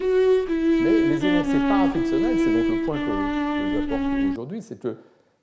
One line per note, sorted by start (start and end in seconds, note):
0.00 0.46 F#4
0.48 1.20 E4
1.20 1.44 D4
1.44 1.92 C#4
1.94 2.91 E4
2.91 3.88 D4
3.88 4.36 C#4